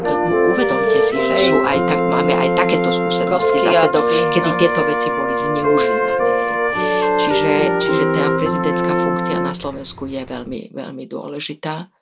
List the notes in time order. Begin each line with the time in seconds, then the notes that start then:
0.00 A#3 D4 F4 D5
0.30 A3 C4
0.56 G3 A#3 A#4
0.83 A3 A4
1.11 A#3 C4 G4 E5
1.41 C4
1.71 F3 A4 F5
3.38 A3 F4 C5
3.92 A#3 A#4 D5
5.61 A3 C5
6.18 A#3 D5
6.46 A#4
6.72 F#3 D4 A4
7.02 C5
7.29 G3 G4 A#4
7.57 F3
7.85 E3 C4
8.43 F3 F4 A4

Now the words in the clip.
E, uvedomte si, že hej. sú aj tak, máme aj takéto skúsenosti zase, do, kedy no. tieto veci boli zneužívané. Hej. Čiže, čiže tá prezidentská funkcia na Slovensku je veľmi, veľmi dôležitá.